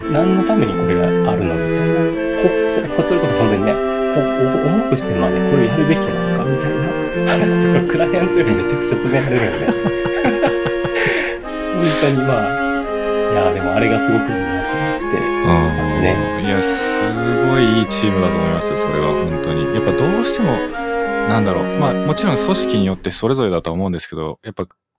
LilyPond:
<<
  \new Staff \with { instrumentName = "clarinet" } { \time 4/4 \tempo 4 = 84 a'2 b'4 c''4 | d''4 e''2 d''4~ | d''4 c''2 ais'4~ | ais'4 cis''2. |
dis''4 f''4 dis''4 f''4 | g''4 gis''2 fis''4 | f''4 dis''2 cis''4~ | cis''4 f''4 dis''2 | }
  \new Staff \with { instrumentName = "viola" } { \time 4/4 e'4 a'4 gis'4 a'4 | g'2. a'4 | g'2 f'2~ | f'4 ais'2. |
gis'1 | ais'8 c''8 cis''4 c''4 ais'4 | gis'8 cis''4. c''4 gis'4~ | gis'4 ais'2 gis'8 fis'8 | }
  \new Staff \with { instrumentName = "viola" } { \time 4/4 c'2 e'2 | d'4 c'2. | ais2 a4 d'4~ | d'4 f'2. |
dis'4 cis'4 gis4 cis'4~ | cis'8 dis'8 f'4 dis'4 cis'8 dis'8 | f'4 ais'4 gis'8 fis'8 f'4~ | f'8 dis'8 cis'2 c'4 | }
  \new Staff \with { instrumentName = "cello" } { \time 4/4 a4 f4 e4 a4 | b4 c'2 fis4 | g8 f8 dis4 f4 ais,4~ | ais,2 ais2 |
c'4 cis'4 c'4 cis'4 | ais4 gis2 ais8 c'8 | cis'4 g4 gis4 cis4 | cis'8 b8 ais8 gis8 fis4 gis4 | }
>>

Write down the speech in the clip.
何のためにこれがあるの？みたいな。こ、そう、それこそ本当にね、こお重くしてまでこれをやるべきなのか？みたいな話とか、クライアントよりめちゃくちゃ詰められるんで。本当にまあ、いやーでもあれがすごくいいなと思って。うんますねいや、すごいいいチームだと思います、それは、本当に。やっぱどうしても、なんだろう。まあ、もちろん組織によってそれぞれだと思うんですけど、やっぱ、